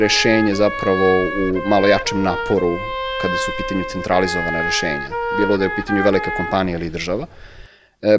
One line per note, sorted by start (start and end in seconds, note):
0.00 0.51 G#4
0.51 1.53 C#5
1.54 2.05 C5
2.05 2.56 A#4
2.56 4.09 C5
4.09 5.10 G#4
5.10 5.58 A#4
5.58 5.84 G#4
5.87 6.11 G4
6.11 6.62 G#4